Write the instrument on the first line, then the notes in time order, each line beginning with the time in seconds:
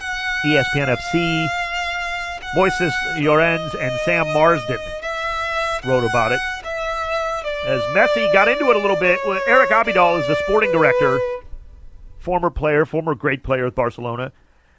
violin
0.00 F#5
0.80 F5
2.41 F#5
3.22 D#5
5.01 E5
5.82 F#5
6.64 E5
7.44 D5
9.03 C#5
9.85 D5
10.61 B4